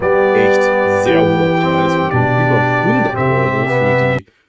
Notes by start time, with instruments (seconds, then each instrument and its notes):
0.00 tuba G3, trombone B3, horn G4, trumpet D5
1.05 tuba E3, trumpet G5
1.62 trombone C4
2.10 tuba B2, trombone D4, trumpet D5
3.13 tuba C3, trombone C4, trumpet E5
3.68 trombone B3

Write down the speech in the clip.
echt sehr hoher Preis. Und dann über 100 Euro für die